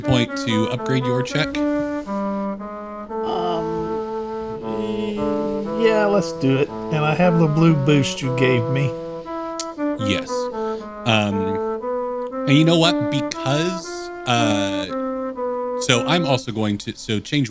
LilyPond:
\new Staff \with { instrumentName = "bassoon" } { \time 4/4 \tempo 4 = 117 d'8 cis'8 b8 a8 b8 cis'8 d'4 | g4 gis4 a2~ | a4 a,4 d4 e4~ | e4 a,4 a8 gis8 fis4 |
e2 e'4 d'8 c'8 | b8 a8 gis4 a4 b4 | c'4 d'4 e'4 f'4 | d'4 c'4 b4 c'4 | }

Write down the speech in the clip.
point to upgrade your check? Um, Yeah, let's do it. And I have the blue boost you gave me. Yes. Um, and you know what? Because uh, so I'm also going to so change